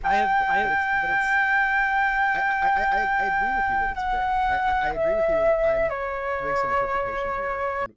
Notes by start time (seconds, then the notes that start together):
0.03 G5
3.94 F#5
4.93 E5
5.89 C#5